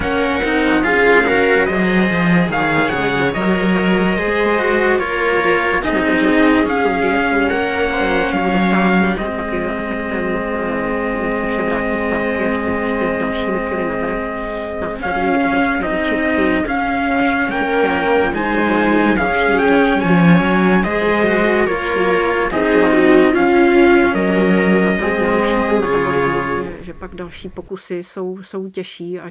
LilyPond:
<<
  \new Staff \with { instrumentName = "trumpet" } { \time 4/4 \tempo 4 = 72 fis''4 f''4 dis''4 f''8 fis''8 | dis''2 cis''4 dis''4 | f''4 fis''4 f''4 dis''4~ | dis''1~ |
dis''2 f''4 dis''4 | f''4 g''4 gis''4 f''8 g''8 | gis''4 dis''4 cis''4 dis''4 | f''4 dis''2 cis''4 | }
  \new Staff \with { instrumentName = "viola" } { \time 4/4 ais'4 gis'8 ais'8 c''4 cis''4~ | cis''4 c''4 ais'4 gis'4~ | gis'4 ais'8 c''8 cis''4 gis'4~ | gis'1~ |
gis'1~ | gis'4 ais'4 c''4 gis'4 | cis''4 c''4 ais'4 gis'8 fis'8 | f'4 ais'4 gis'2 | }
  \new Staff \with { instrumentName = "cello" } { \time 4/4 cis'8 dis'8 f'8 fis'8 gis'2 | ais'4 gis'8 fis'8 f'4 dis'4 | cis'2. c'4~ | c'1~ |
c'2 cis'4 dis'4 | cis'2 dis'4 cis'4~ | cis'4 gis'8 fis'8 f'4 dis'4 | cis'2 c'4 f'4 | }
  \new Staff \with { instrumentName = "cello" } { \time 4/4 ais8 c'8 cis'4 fis8 f8 dis8 cis8 | fis4 gis4 ais4 c'4 | cis'4 ais4 fis4 gis4~ | gis1~ |
gis2 cis'4 c'4 | cis'4 ais4 gis4 cis'4 | f8 fis8 gis4 ais4 c'4 | cis'4 fis4 gis4 cis4 | }
>>